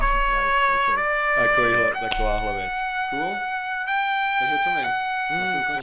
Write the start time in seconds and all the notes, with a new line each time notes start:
0.00 C#5
0.96 D5
1.94 F#5
3.87 G5
4.83 F#5